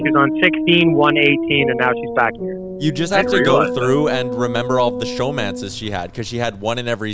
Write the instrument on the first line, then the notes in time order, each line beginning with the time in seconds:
tuba
0.00 D#4
0.79 E4
1.58 A#3
2.38 F#3
3.20 B3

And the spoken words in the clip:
She was on 16, 118, and now she's back here. You just have to go realize that. through and remember all of the showmances she had because she had one in every